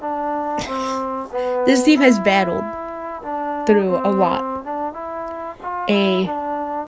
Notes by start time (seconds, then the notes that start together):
0.00 D4
0.64 C4
1.31 B3
1.94 E4
3.22 D4
3.86 C4
4.64 D4
4.93 E4
5.62 F4
5.90 E4
6.25 D4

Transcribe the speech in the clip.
this team has battled through a lot. A